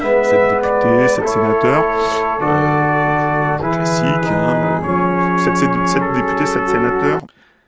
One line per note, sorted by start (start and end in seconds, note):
0.00 1.22 G#3
0.00 1.21 B3
0.00 1.18 B4
0.00 0.60 E5
0.62 1.22 D5
1.18 2.39 A3
1.18 2.40 E4
1.18 3.58 A4
1.25 2.40 C#5
2.39 3.59 D3
2.39 3.60 F#4
2.39 3.60 D5
3.60 4.81 E3
3.60 4.21 E4
3.60 6.60 G#4
3.60 4.82 B4
4.24 4.81 D#4
4.81 6.04 F3
4.81 7.20 C#4
4.81 6.00 C#5
6.00 7.20 F#3
6.00 7.20 A4
6.60 7.20 F#4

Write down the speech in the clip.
sept députés, sept sénateurs, du, du, classique, hein, sept, sept, députés, sept sénateurs